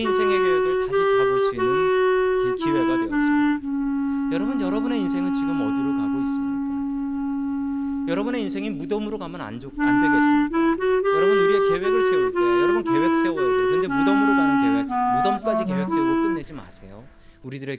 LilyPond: \new Staff \with { instrumentName = "clarinet" } { \time 4/4 \tempo 4 = 117 fis'4.~ fis'16 g'4~ g'16 fis'4~ | fis'4 e'4 d'4 cis'4~ | cis'1~ | cis'1~ |
cis'2. d'4~ | d'8 e'8 fis'8 g'4. fis'4 | f'4 e'4 fis'4 cis'4~ | cis'4 b4 a8 fis8 e'4 | }